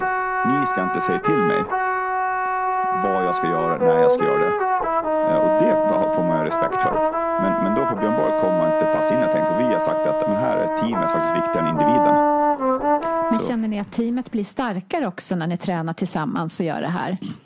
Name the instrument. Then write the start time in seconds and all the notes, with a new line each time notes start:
trombone
0.00 F#4
1.23 G#4
1.70 F#4
3.79 B3
4.18 G#4
4.59 F#4
4.83 E4
5.03 D#4
6.49 E4
6.70 F#4
6.93 D#4
7.12 E4
7.96 D#4
10.94 E4
11.75 D4
12.58 C4
12.81 D4
13.00 E4